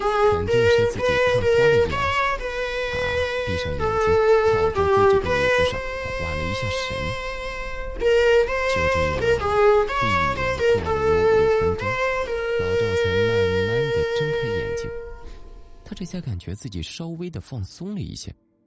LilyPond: \new Staff \with { instrumentName = "viola" } { \time 4/4 \tempo 4 = 126 gis'4 ais'4 b'4 ais'4 | cis''4 b'2. | a'2 g'4 b'4 | c''1~ |
c''8. ais'4 c''4. ais'8 gis'16~ | gis'8. cis''4 c''8 ais'8 a'4~ a'16~ | a'8. c''4 ais'2~ ais'16~ | ais'1 | }